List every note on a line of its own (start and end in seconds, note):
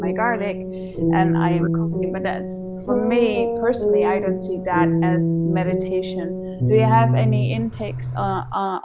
0.00 0.94 F#3
0.98 1.92 E3
1.92 2.86 F#3
2.88 3.34 B3
3.34 3.79 A#3
3.79 4.24 G#3
4.24 4.70 F#3
4.72 5.66 E3
5.67 6.59 F#3
6.59 7.53 B2